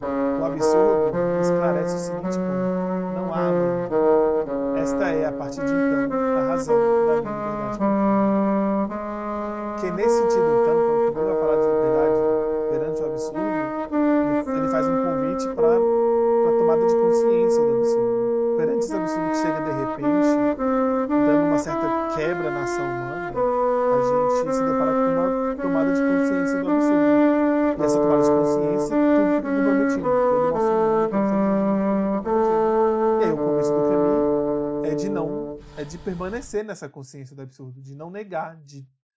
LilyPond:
\new Staff \with { instrumentName = "bassoon" } { \time 4/4 \tempo 4 = 54 cis8 dis8 f4 fis4 f8 dis8 | cis4 cis'8 c'8 ais8 gis8 g4 | gis4 ais4 dis2 | dis'8 d'8 c'4 ais2~ |
ais4 dis'4 d'8 c'8 d'8 e'8 | f'4 b4 c'4 cis'4 | d'4 d4 d'8 cis'8 b8 a8 | g4 a4 d2 | }